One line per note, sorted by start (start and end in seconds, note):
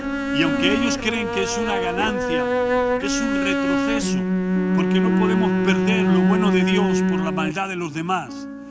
0.00 0.99 C#4
0.99 1.99 A#3
2.05 3.00 B3
3.00 4.00 C#4
4.00 7.50 F#3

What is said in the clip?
Y aunque ellos creen que es una ganancia, es un retroceso, porque no podemos perder lo bueno de Dios por la maldad de los demás.